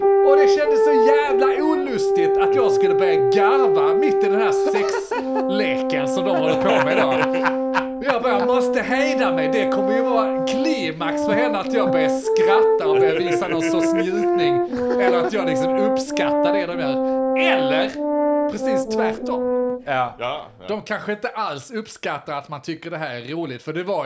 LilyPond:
\new Staff \with { instrumentName = "horn" } { \time 4/4 \tempo 4 = 97 g'4 a'4 g'8 fis'8 g'4~ | g'1~ | g'16 c'2.~ c'8.~ | c'4~ c'16 b4 c'4.~ c'16~ |
c'4.~ c'16 d'4 c'4 a'16~ | a'8. g'8 f'8 e'4 f'4 b16~ | b8. c'4~ c'16 d'4 c'4~ | c'4 d'4 c'8 a8 b4 | }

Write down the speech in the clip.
Och det kändes så jävla olustigt att jag skulle börja garva mitt i den här sexleken som de håller på med idag. Jag bara måste hejda mig, det kommer ju vara klimax för henne att jag börjar skratta och börjar visa någon sorts njutning. Eller att jag liksom uppskattar det de gör. Eller precis tvärtom. Ja. Ja, ja. De kanske inte alls uppskattar att man tycker det här är roligt, för det var